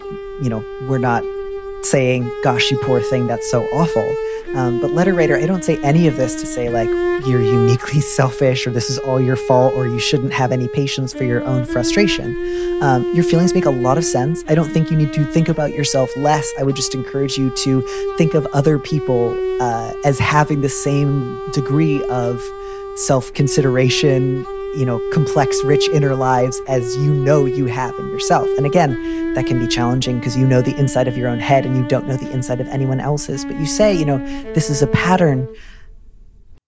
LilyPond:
\new Staff \with { instrumentName = "viola" } { \time 4/4 \tempo 4 = 54 g'2 gis'4 a'4 | f'4 dis'4 f'8 g'8 gis'4~ | gis'2 d'8 e'8 f'4~ | f'4 dis'4 ais'4 g'4~ |
g'4 fis'8. g'2~ g'16~ | g'4 fis'4 g'2 | fis'4 g'4 e'4 d'4~ | d'2 cis'4 a4 | }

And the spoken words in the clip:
you know, we're not saying, gosh, you poor thing, that's so awful. Um, but letter writer, I don't say any of this to say like you're uniquely selfish or this is all your fault or you shouldn't have any patience for your own frustration. Um, your feelings make a lot of sense. I don't think you need to think about yourself less. I would just encourage you to think of other people uh, as having the same degree of self consideration, you know, complex, rich inner lives as you know you have in yourself. And again, that can be challenging because you know the inside of your own head and you don't know the inside of anyone else's. But you say, you know, this is a pattern.